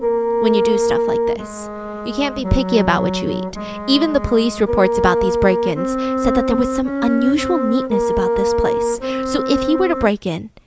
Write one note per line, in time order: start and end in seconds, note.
0.00 1.36 A#3
1.36 2.42 G#3
2.42 3.51 F#3
3.54 4.63 G#3
4.65 5.74 A#3
5.74 6.83 C4
6.83 7.36 C#4
7.36 7.88 C4
7.88 8.98 A#3
8.99 10.08 C4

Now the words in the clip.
when you do stuff like this. You can't be picky about what you eat. Even the police reports about these break ins said that there was some unusual neatness about this place. So if he were to break in